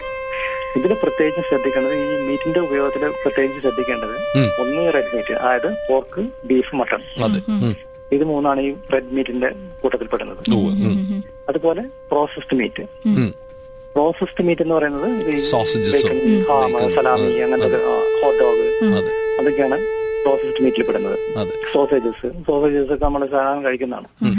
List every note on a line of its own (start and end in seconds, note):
0.00 3.60 C5
3.62 5.97 D5
5.97 14.96 C5
14.96 22.16 A4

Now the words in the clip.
ഇതിൽ പ്രത്യേകിച്ച് ശ്രദ്ധിക്കേണ്ടത് ഈ മീറ്റിന്റെ ഉപയോഗത്തിൽ പ്രത്യേകിച്ച് ശ്രദ്ധിക്കേണ്ടത്. ഒന്ന് റെഡ് മീറ്റ് അതായത് പോർക്ക് ബീഫ് മട്ടൺ ഇത് മൂന്നാണ് ഈ റെഡ് മീറ്റിന്റെ കൂട്ടത്തിൽപ്പെടുന്നത്. പെടുന്നത് അതുപോലെ പ്രോസസ്ഡ് മീറ്റ്. പ്രോസസ്ഡ് മീറ്റ് എന്ന് പറയുന്നത്. സലാമി അങ്ങനത്തെ ഹോട്ട് ഡോഗ് അതെ. അതൊക്കെയാണ് പ്രോസസ്ഡ് മീറ്റിൽ പെടുന്നത്. സോസേജസ് സോസേജസ് ഒക്കെ നമ്മൾ സാധാരണ കഴിക്കുന്നതാണ്.